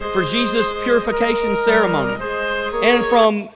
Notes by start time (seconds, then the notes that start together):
0.00 G#3 G#4 C5 D#5
1.09 A#4
1.65 G3
2.17 G#3 G#4 C5
2.70 A#3 C#5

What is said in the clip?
for Jesus' purification ceremony. And from